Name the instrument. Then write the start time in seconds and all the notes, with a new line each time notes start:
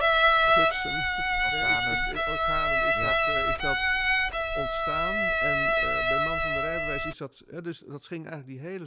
violin
0.00 E5
0.70 F#5
2.15 E5
3.59 F#5
4.32 E5